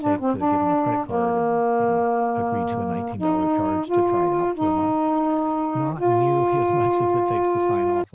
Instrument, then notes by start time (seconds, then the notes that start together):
saxophone
0.00 D4
0.18 C4
0.36 D4
1.06 A#3
3.16 D#4
3.85 F4
4.54 D#4
5.96 F4